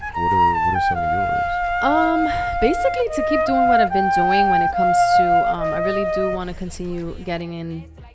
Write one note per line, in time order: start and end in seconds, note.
0.00 0.10 G#5
0.13 0.53 A#5
0.53 0.74 A5
0.74 0.94 G5
0.94 3.04 F5
3.06 3.46 D#5
3.46 3.88 F5
3.89 4.72 G5
4.72 5.56 F5
5.57 6.41 D#5